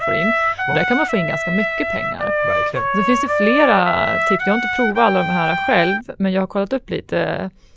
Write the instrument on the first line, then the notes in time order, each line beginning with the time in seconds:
trumpet
0.00 E5
0.57 F#5
1.08 E5
2.19 D5
2.74 C#5
3.27 D5
3.85 E5
4.39 F#5
4.94 G5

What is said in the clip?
får in. Ja. Och där kan man få in ganska mycket pengar. Verkligen. Och finns det flera tips. Jag har inte provat alla de här själv, men jag har kollat upp lite.